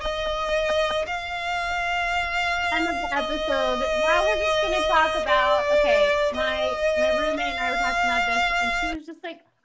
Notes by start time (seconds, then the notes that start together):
0.00 D#5
1.06 F5
3.15 D#5
5.27 D5
6.34 D#5
7.37 F5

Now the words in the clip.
End of the episode. Now we're just gonna talk about. Okay, my my roommate and I were talking about this, and she was just like,